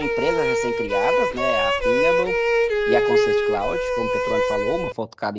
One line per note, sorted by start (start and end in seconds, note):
0.00 0.88 A#4
0.88 1.32 B4
1.36 1.80 C#5
1.80 2.25 B4
2.26 2.69 A#4
2.69 3.58 G#4
3.60 4.92 B4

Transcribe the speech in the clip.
empresas recém-criadas, né? A Thinkable e a Concert Cloud, como o Petrone falou, uma focada